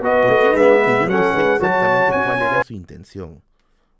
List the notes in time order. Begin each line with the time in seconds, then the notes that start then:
0.00 B3 F#4 B4 D#5
0.28 A3
0.53 G#3 B3 E5
1.06 F#3 C#4 A4 F#5
1.33 G#3 B4
1.60 F#3 F#4 C#5 A5
2.11 C#4 G#5
2.39 F4
2.52 B4